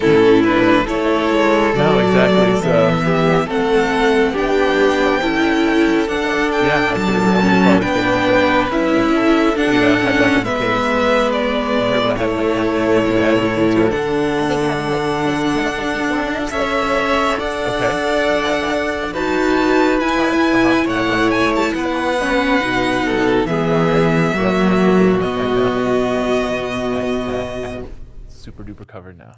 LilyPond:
<<
  \new Staff \with { instrumentName = "violin" } { \time 4/4 \tempo 4 = 69 a'8 b'8 cis''4 d''4 e''4 | fis''4 g''2 fis''8 g''8 | a''4 g''4 e''4 fis''4 | e''4 d''4 cis''2 |
fis''2. e''4 | fis''2 a''4 gis''4 | fis''8 gis''16 a''16 fis''2 e''4~ | e''4 dis''2. | }
  \new Staff \with { instrumentName = "violin" } { \time 4/4 e'4 a'2~ a'8 g'8 | a'4 g'4 a'2~ | a'4 b'4. a'4. | b'2 a'2~ |
a'2. cis''4 | d''2 b'2 | cis''4 b'4. a'8 gis'4 | fis'1 | }
  \new Staff \with { instrumentName = "viola" } { \time 4/4 cis'8 d'8 e'4 fis'4 b4 | c'4 d'4 e'4 d'4~ | d'8 cis'8 d'4 e'4 d'8 cis'8 | b2 e'2 |
d'2. a'4~ | a'2 fis'4 e'4~ | e'4. cis'8 dis'4 b4 | ais4 b2. | }
  \new Staff \with { instrumentName = "cello" } { \time 4/4 a,4 a8 gis8 fis4 e4 | a4 b4 cis'4 d'4 | fis4 b4 cis'4 d'4 | gis2 a4 a,4 |
d2 d'4 cis'4 | d'2 dis'4 e'4 | a4 b4 b,4 e4 | fis4 b,2. | }
>>